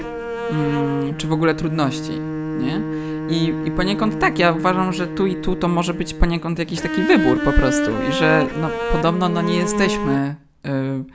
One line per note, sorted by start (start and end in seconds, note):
0.00 1.10 A#3
1.10 6.76 D#3
6.80 7.36 D#4
7.36 7.91 D4
7.91 8.48 C4
8.50 9.05 A#3
9.05 10.18 G#3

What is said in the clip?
mm, czy w ogóle trudności, nie? I, I poniekąd tak, ja uważam, że tu i tu to może być poniekąd jakiś taki wybór po prostu i że no, podobno no, nie jesteśmy y,